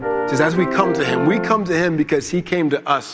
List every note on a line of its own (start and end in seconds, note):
0.00 0.53 A#3
0.00 0.52 D4
0.00 0.26 G4
0.00 0.51 A#4
0.27 0.52 F4
0.51 0.79 C4
0.51 1.04 C4
0.51 1.04 E4
0.51 1.02 G4
0.79 1.04 A#3
1.02 1.56 F3
1.02 1.55 A3
1.02 1.56 C4
1.02 1.53 F4